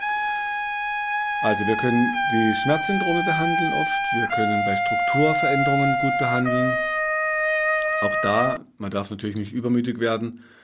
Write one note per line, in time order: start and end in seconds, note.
0.00 2.13 G#5
2.13 4.28 G5
4.30 6.44 F5
6.44 8.57 D#5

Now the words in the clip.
Also wir können die Schmerzsyndrome behandeln oft, wir können bei Strukturveränderungen gut behandeln. Auch da, man darf natürlich nicht übermütig werden,